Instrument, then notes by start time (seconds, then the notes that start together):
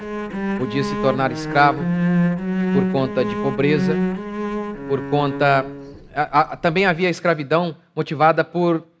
cello
0.00 G#3
0.32 G3
0.60 G#3
1.18 D#3
1.79 F3
2.37 F#3
2.99 G#3
3.58 F#3
4.15 G#3
4.74 C#3